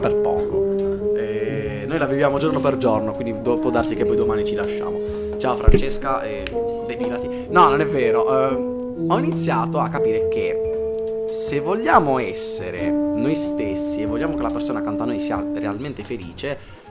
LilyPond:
\new Staff \with { instrumentName = "tuba" } { \time 4/4 \tempo 4 = 122 gis4 g4 gis4 cis4 | cis'4 c'4 cis'4 dis'4 | gis1~ | gis16 cis'4 ais4 b4 gis8.~ |
gis16 a4 b4 e4.~ e16~ | e16 a2.~ a8.~ | a2 d'2~ | d'1 | }